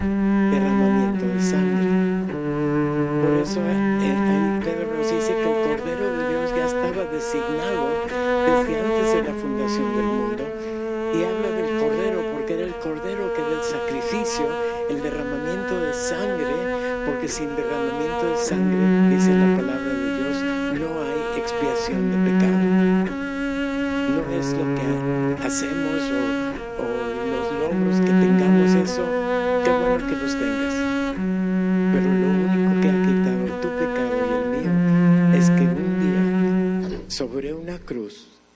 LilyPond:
\new Staff \with { instrumentName = "cello" } { \time 4/4 \tempo 4 = 52 g4 fis4 d4 g4 | a4 b4 ais4 b8 a8 | gis4 a2 ais4~ | ais4 b2 ais4 |
fis4 cis'4 ais4 fis4 | cis'4 cis4 cis'4 ais4 | fis4 b4 cis'4 fis4~ | fis4 b4 f4 fis4 | }